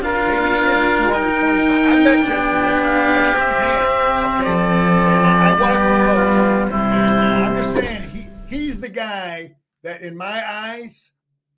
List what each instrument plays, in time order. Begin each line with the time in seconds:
0.00 cello D4 F4, oboe A#4 F5
1.13 cello D#4, oboe G5
2.22 cello B3 D4, oboe G4
2.82 oboe F5
3.36 cello C4, oboe E5
4.44 cello F3, oboe A4 D5
5.58 cello G3 B3, oboe G4
6.14 oboe F4
6.69 cello C3 G3, oboe E4 C5